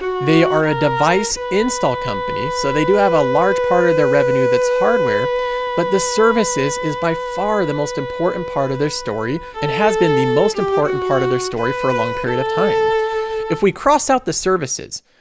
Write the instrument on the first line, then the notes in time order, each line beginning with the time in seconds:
violin
0.00 F#4
0.63 A#4
1.35 B4
9.53 A4
10.54 G4
10.85 F#4
11.57 B4
12.27 A4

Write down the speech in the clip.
They are a device install company, so they do have a large part of their revenue that's hardware, but the services is by far the most important part of their story and has been the most important part of their story for a long period of time. If we cross out the services,